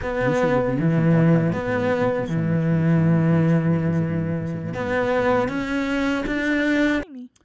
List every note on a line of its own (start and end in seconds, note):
0.01 0.77 B3
0.79 1.52 E3
1.52 2.28 B3
2.28 4.74 E3
4.74 5.48 B3
5.48 6.24 C#4
6.26 7.02 D4